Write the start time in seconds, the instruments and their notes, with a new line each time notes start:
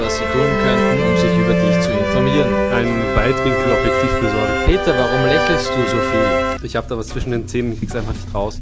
0.00 cello A3, viola A4, violin C5 E5
0.49 cello G3
0.97 cello F3, violin D5
1.90 cello G3, viola G4, violin B4
2.82 cello C3, violin C5 E5
3.77 cello C4
4.21 violin F5
4.71 cello B3, violin D5 G5
5.63 cello C4, violin C5 E5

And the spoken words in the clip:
was sie tun könnten, um sich über dich zu informieren? Ein Weitwinkelobjektiv besorgen. Peter, warum lächelst du so viel? Ich habe da was zwischen den Zähnen, ich krieg's einfach nicht raus.